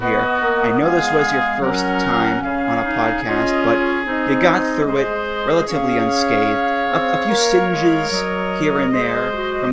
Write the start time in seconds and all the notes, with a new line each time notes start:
0.00 B3 F#4 D#5
0.41 A#3
0.81 G#3 G#4 F5
1.59 F#3 C#4 A#4 F#5
2.42 C#3 G#4 F5
2.82 D#4
3.24 C#4 F4 D#5
3.63 C#5
4.04 C4 D#4 D#5
4.85 G#3 G#4 C5
5.66 C#4 C#5 F5
6.89 C4
7.27 A#3
7.34 A#4
7.71 G#3
8.10 F#3 D#5
8.91 G#3 G#4 C5
9.33 F#4